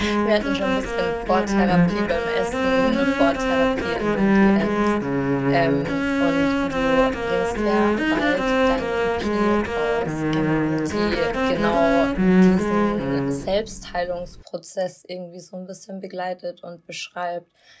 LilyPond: \new Staff \with { instrumentName = "cello" } { \time 4/4 \tempo 4 = 143 gis4 cis'8 c'8 ais4 gis8 g8 | f8 gis8 ais4 c'4 cis'4 | c'4 ais8 gis8 g4 gis4 | cis2 cis'2 |
c'4 ais4 gis4 dis'8 d'8 | c'4 ais4 gis4 ais4 | dis2 gis8 ais8 c'8 gis8 | cis'4 fis4 gis4 cis4 | }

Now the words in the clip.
Wir hatten schon ein bisschen Vortherapie beim Essen, mhm. Vortherapie in den DMs. Ähm, und du bringst ja bald deine EP raus. Genau, ja. Die genau diesen Selbstheilungsprozess irgendwie so ein bisschen begleitet und beschreibt.